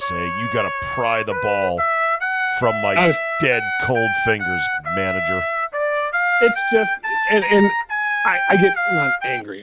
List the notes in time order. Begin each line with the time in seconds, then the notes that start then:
0.00 C#5
1.30 B4
1.77 E5
2.19 F#5
2.62 E5
3.50 F#5
3.94 G5
4.38 F#5
4.84 E5
5.72 D5
6.12 F5
6.55 G5
7.02 A5
7.41 A#5
7.89 G#5
8.32 G5
8.75 F5
9.20 G5